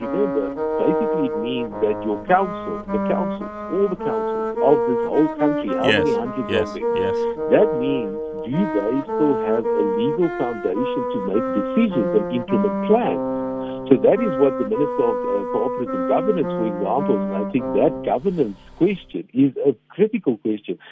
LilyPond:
\new Staff \with { instrumentName = "bassoon" } { \time 4/4 \tempo 4 = 106 cis4 dis2 gis,4 | gis4 g4 gis4 a4 | ais4 dis'8 d'8 c'8 ais8 gis4 | ais4 dis2 dis'4 |
a4 ais4 f'4 b4 | c'4 f4 g4 c4~ | c4 c'4 b2 | c'4 f4 g4 c4 | }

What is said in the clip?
Remember, basically it means that your council, the councils, all the councils of this whole country, how yes, many hundreds yes, of them? Yes. That means do they still have a legal foundation to make decisions and implement plans? So that is what the Minister of uh, Cooperative Governance, for example, and I think that governance question is a critical question.